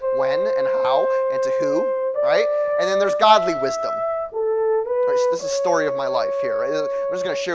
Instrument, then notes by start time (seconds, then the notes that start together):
horn
0.00 C5
2.14 D5
3.21 E5
4.31 A4
4.85 B4
5.40 C#5